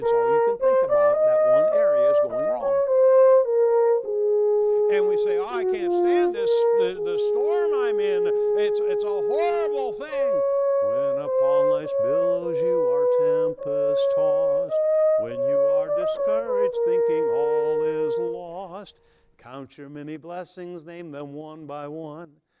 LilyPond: \new Staff \with { instrumentName = "horn" } { \time 4/4 \tempo 4 = 104 ais'4 c''8 d''8 dis''4 d''4 | dis''8 cis''8 c''4 ais'4 gis'4~ | gis'4. fis'8 f'4 ais'4 | gis'1~ |
gis'4. cis''2 c''8~ | c''8 cis''4 b'2 cis''8~ | cis''4. dis''4 cis''4 d''16 dis''16 | cis''8 b'8 ais'2. | }